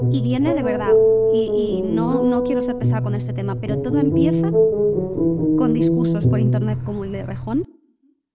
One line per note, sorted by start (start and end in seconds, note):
0.00 0.42 B2
0.45 0.61 C#4
0.61 0.82 B3
0.85 1.47 A3
1.47 1.68 G#3
1.70 1.88 F#3
1.88 2.08 E3
2.08 2.81 B3
2.81 3.65 B2
3.67 3.88 C#3
3.89 4.10 D3
4.10 4.52 E3
4.52 4.71 A3
4.71 4.92 G#3
4.94 5.15 F#3
5.16 5.37 E3
5.39 5.77 D#3
5.77 6.18 E3
6.23 6.64 B2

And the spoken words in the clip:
Y viene de verdad, y, no, no quiero ser pesada con este tema, pero todo empieza con discursos por Internet como el de Rejón,